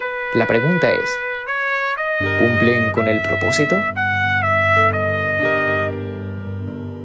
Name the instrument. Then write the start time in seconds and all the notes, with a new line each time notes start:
trumpet
0.00 B4
1.46 C#5
1.96 D#5
2.96 E5
3.95 F#5
4.42 E5
4.92 D#5